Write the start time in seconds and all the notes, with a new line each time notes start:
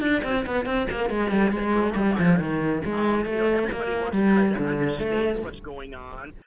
0.00 D4
0.23 C4
0.46 B3
0.65 C4
0.90 A#3
1.09 G#3
1.31 G3
1.50 G#3
1.95 G3
2.18 F3
2.39 D#3
2.85 G#3
3.25 A3
3.72 A#3
4.11 G3
4.58 D3
4.99 A3